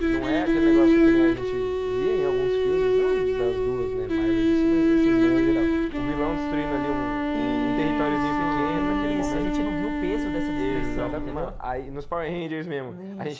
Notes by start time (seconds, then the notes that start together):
0.00 E4
0.22 D#4
0.45 E4
1.36 F#4
4.08 E4
5.92 D4